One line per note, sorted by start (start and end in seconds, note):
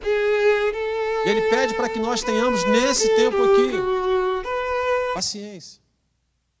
0.03 0.73 G#4
0.73 2.21 A4
2.22 2.96 B4
2.99 3.31 A4
3.31 3.68 G4
3.71 4.43 F#4
4.43 5.18 B4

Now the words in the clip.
E ele pede para que nós tenhamos nesse tempo aqui paciência.